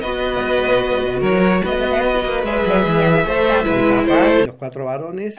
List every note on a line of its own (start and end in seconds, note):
0.00 1.21 B3
0.00 2.46 F#4
0.00 1.20 B4
0.00 1.22 D#5
1.20 1.62 F#3
1.20 1.60 A#4
1.20 1.64 C#5
1.63 2.24 B3
1.63 3.25 B4
1.63 2.44 D#5
2.24 2.43 A#3
2.43 2.63 G#3
2.43 3.26 G#4
2.43 4.05 E5
2.65 2.85 F#3
2.85 3.24 E3
3.24 3.65 A3
3.24 3.64 A4
3.24 3.65 C5
3.64 4.06 G#3
3.64 4.45 E4
3.64 4.05 B4
4.05 4.45 A3
4.05 4.45 A4
4.05 4.45 C5